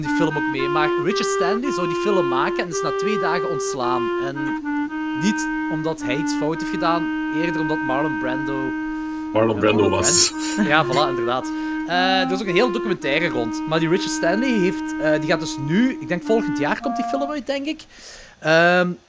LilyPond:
\new Staff \with { instrumentName = "clarinet" } { \time 4/4 \tempo 4 = 111 d'8 dis'8 f'4 g'4 f'4~ | f'4 g'2 f'4 | dis'8 d'8 dis'2 d'4 | dis'1~ |
dis'2 f'4 dis'4 | f'4 dis'4 c'4 f'4 | dis'1~ | dis'2 d'4 ais4 | }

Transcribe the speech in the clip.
die film ook mee. Maar Richard Stanley zou die film maken en is na twee dagen ontslaan. En niet omdat hij iets fout heeft gedaan, eerder omdat Marlon Brando Marlon Brando was. ja, voilà, inderdaad. Eh, er is ook een heel documentaire rond. Maar die Richard Stanley heeft, eh, die gaat dus nu, ik denk volgend jaar komt die film uit, denk ik. Ehm,